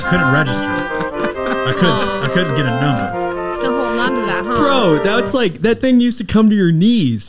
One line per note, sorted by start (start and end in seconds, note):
0.00 0.44 G#3
0.00 0.45 C4
0.00 0.44 F4
0.00 0.42 C5
0.44 0.66 G3
0.44 0.86 D4
0.44 1.11 G4
0.44 0.88 B4
0.68 0.88 F3
0.86 1.09 D#3
0.86 1.08 D#4
0.86 1.10 C5
1.09 1.31 D3
1.09 1.34 F4
1.09 1.33 B4
1.09 1.33 D5
1.33 1.76 C3
1.33 2.67 G4
1.33 1.78 C5
1.33 1.75 D#5
1.75 2.20 G3
1.75 2.23 B4
1.75 2.19 D5
2.23 2.47 C4
2.23 3.12 C5
2.23 2.65 D#5
2.47 2.64 A#3
2.64 2.86 A3
2.64 3.11 C4
2.64 3.32 F5
2.89 3.10 G3
3.10 3.54 F3
3.10 4.87 F4
3.10 3.34 A#4
3.33 3.57 A4
3.33 3.55 D#5
3.55 4.00 A#3
3.55 4.01 A#4
3.55 3.98 D5
3.98 4.45 A3
3.98 4.42 C5
3.98 4.43 C5
4.43 4.87 A#3
4.43 5.32 A#4
4.43 5.08 D5
4.87 5.09 A3
4.87 5.32 G4
5.08 5.34 G3
5.08 5.30 D#5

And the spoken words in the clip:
I couldn't register. I couldn't. I couldn't get a number. Still holding on to that, huh? bro. That's like that thing used to come to your knees.